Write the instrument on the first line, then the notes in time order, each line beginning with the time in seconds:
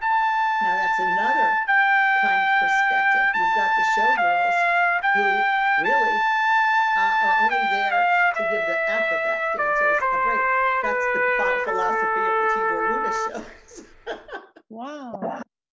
trumpet
0.00 A5
1.67 G5
3.33 A5
4.17 F5
5.02 G5
5.84 A5
7.50 G5
7.91 F5
8.35 E5
9.58 D5
10.00 C5
10.82 B4
11.66 A4